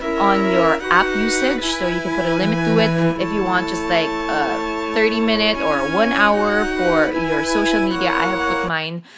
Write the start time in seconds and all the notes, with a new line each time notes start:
0.00 C#4 E4 A#4 E5
0.79 D#4 F#4 B4 F#5
1.59 E4 G#5
2.40 E3
3.16 A3 C#5 A5
5.54 C#4 G#5
6.32 D#4 F#4 F#5
6.75 B4
7.10 E4 G#5
7.90 A#3 C#5 F#5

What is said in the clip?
on your app usage. So you can put a limit to it if you want just like, uh, 30 minute or 1 hour for your social media. I have put mine